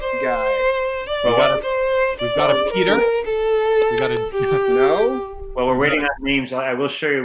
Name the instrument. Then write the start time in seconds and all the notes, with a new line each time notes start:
violin
0.00 C5
1.06 D5
1.62 C5
2.18 D5
2.70 A#4
3.25 A4
4.31 G4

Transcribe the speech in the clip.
guy. we got a, we've got a Peter. We got a No, Well, we're waiting on names, I I will show you.